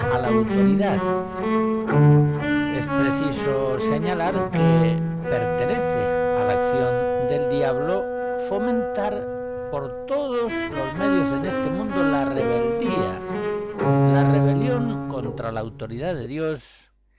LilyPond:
\new Staff \with { instrumentName = "double bass" } { \time 4/4 \tempo 4 = 126 b8 a8 g4 fis4 a4 | d4 d'4 cis'4 gis4 | a8 gis8 fis8 e4. b4~ | b1~ |
b1~ | b2 e'8 dis'8 cis'4 | c'4 cis'4 ais4 fis4 | gis4 cis2. | }